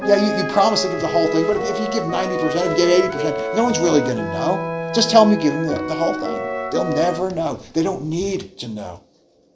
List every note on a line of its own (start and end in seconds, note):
0.00 0.52 C4
0.00 1.54 G#4
0.00 0.51 D#5
0.00 0.52 G#5
0.51 1.03 C#4
0.51 1.03 C#5
0.51 2.07 E5
1.03 1.56 G#3
1.03 1.55 B4
1.54 2.08 A#3
1.54 2.58 F#4
1.54 2.08 C#5
2.08 2.59 B3
2.08 3.12 B4
2.08 2.59 D#5
2.59 3.10 G#3
2.59 3.62 E4
2.59 3.09 E5
3.09 3.64 A3
3.09 3.62 C#5
3.09 4.13 F#5
3.62 4.14 B3
3.62 4.14 D#4
3.62 6.21 B4
4.14 5.17 E3
4.14 5.67 E4
4.14 5.70 G#5
5.17 5.69 E4
5.67 6.22 D#4
5.67 7.22 F#4
5.67 6.22 F#5
6.22 6.73 A#3
6.22 6.73 C#5
6.22 6.73 E5
6.73 7.24 B3
6.73 7.25 B4
6.73 7.25 D#5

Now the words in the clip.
Yeah, you, you promise to give the whole thing, but if, if you give 90%, if you give 80%, no one's really going to know. Just tell them you give them the, the whole thing. They'll never know. They don't need to know.